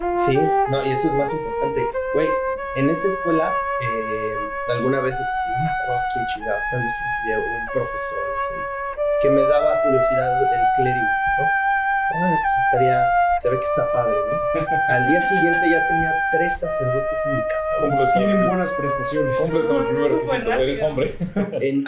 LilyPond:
\new Staff \with { instrumentName = "flute" } { \time 4/4 \tempo 4 = 94 f'8 g'8 gis'4 ais'4 c''4 | cis''1 | fis''2 gis''2 | cis''2 d''4 e''4 |
fis''4 g''2 a''8 g''8 | f''4 d''2 g''4~ | g''2 dis''2 | f''8 dis''8 cis''4 c''8 ais'4. | }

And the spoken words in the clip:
sí, no, y eso es más importante. Güey, en esa escuela, eh, alguna vez, no me acuerdo quién chingados, tal vez llegó un profesor, no sé, que me daba curiosidad el clérigo, ¿no? Oye, pues estaría, se ve que está padre, ¿no? Al día siguiente ya tenía tres sacerdotes en mi casa. Cumples el, Tienen buenas prestaciones. cumples con el primer requisito. Eres hombre. En,